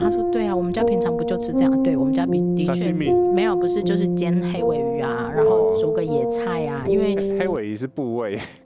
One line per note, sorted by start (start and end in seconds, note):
0.00 0.76 F4
0.78 1.52 A#3
1.52 2.26 C4
2.26 3.02 F3
3.06 3.80 F4
3.80 4.56 F3
4.57 5.33 A#3
5.34 6.07 A3
6.07 6.83 A#3
6.85 7.56 G3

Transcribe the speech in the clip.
她说对啊，我们家平常不就吃这样？对，我们家比的确没有，不是就是煎黑尾鱼啊，然后煮个野菜啊。因为黑尾鱼是部位，